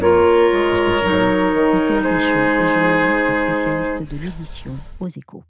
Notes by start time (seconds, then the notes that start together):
0.00 A#3 F4 A#4 C#5
0.52 G#3
1.03 F#3 D#4
1.53 D#3
2.02 G#3 G#4 C5